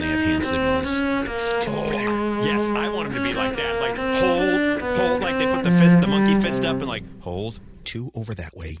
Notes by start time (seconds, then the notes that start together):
0.00 D#4
0.43 C4
0.83 C#4
1.26 A#3
1.65 G#3
3.12 C#4
3.34 C4
3.54 A#3
3.96 C4
4.37 D4
4.80 B3
5.23 C4
5.63 F3
6.03 G3
6.44 C3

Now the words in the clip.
They have hand signals. I see two over there. Yes, I want him to be like that. Like, hold, hold. Like they put the fist, the monkey fist up and like, hold. Two over that way.